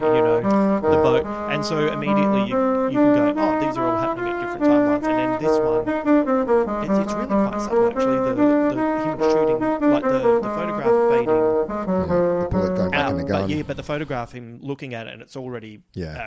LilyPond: \new Staff \with { instrumentName = "bassoon" } { \time 4/4 \tempo 4 = 144 dis4 g4 dis4 gis4~ | gis4 g4 c'4 d'4 | dis'4 e'4 f'4 d'4 | dis'4 dis4 dis'8 d'8 c'8 ais8 |
gis8 g8 gis8 g8 gis8 ais8 c'4 | d'4 dis'4 dis4 dis'8 d'8 | c'8 ais8 gis4 ais4 dis4 | gis8 fis8 f4 fis4 cis4 | }